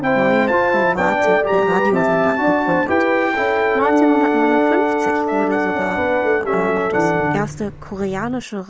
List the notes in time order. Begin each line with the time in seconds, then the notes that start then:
0.00 C4 E4 C5 G5
0.47 F4 A5
0.72 E4
0.96 B3 D4 D5 G5
1.23 A3
1.42 G3 G4 A#5
1.68 B4
1.91 C4 E5 A5
2.37 D4 F#4 D5
2.65 C5
2.86 E4 G4 B4 G5
3.33 C#4 E4 A4
3.81 D4 F#5
5.26 E5
5.50 F#5
5.73 C#4
5.94 B3 B4
6.23 A3
6.43 G3 C#4 A4 E5
6.66 F#3
6.91 E3 D4 F#5
7.18 D3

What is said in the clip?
neue private Radiosender gegründet. 1959 wurde sogar äh, auch das erste koreanische